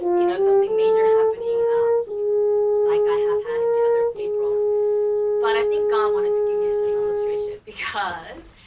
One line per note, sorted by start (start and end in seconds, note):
0.00 0.34 F4
0.34 0.66 G4
0.66 1.35 A4
1.37 2.06 A#4
2.07 3.44 G#4
3.44 4.13 A#4
4.15 7.60 G#4